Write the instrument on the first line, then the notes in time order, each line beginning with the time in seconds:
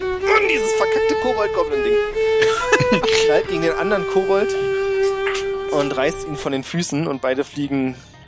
violin
0.00 F#4
0.20 G4
0.41 A4
1.70 G#4
2.14 A4
2.59 B4
3.01 A4
3.46 G4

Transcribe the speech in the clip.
und dieses verkackte Kobold-Goblin-Ding, knallt gegen den anderen Kobold und reißt ihn von den Füßen und beide fliegen